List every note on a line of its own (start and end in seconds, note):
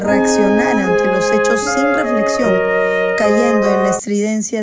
0.00 0.82 D#4
0.00 0.79 G#4
0.06 0.85 C4
0.06 1.64 G#5
0.83 1.62 G#3
0.83 2.40 G#4
0.83 1.62 C5
1.62 2.40 C#4
1.62 3.20 C#5
1.62 2.04 F5
2.04 3.99 D#5
2.41 3.19 F#3
2.41 3.20 A#4
3.19 3.98 G#3
3.19 3.61 G#4
3.19 3.99 C5
3.61 3.99 F#4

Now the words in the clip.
reaccionar ante los hechos sin reflexión, cayendo en la estridencia